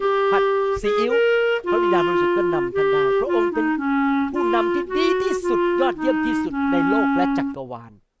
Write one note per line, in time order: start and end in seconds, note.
0.00 0.81 G4
0.81 1.07 G#4
1.07 1.61 A#4
1.64 2.72 F4
2.72 3.26 G4
3.26 3.51 F4
3.51 3.77 D#4
3.77 4.31 C#4
4.32 4.86 F4
4.86 5.40 F#4
5.40 5.94 F4
5.94 6.48 D#4
6.48 7.55 C#4